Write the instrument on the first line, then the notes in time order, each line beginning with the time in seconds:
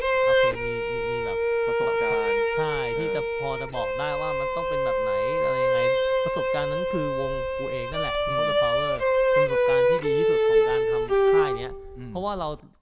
violin
0.00 C5
0.54 A#4
3.73 C5
7.93 D5
8.99 C5
9.49 B4
10.03 A4
11.07 G4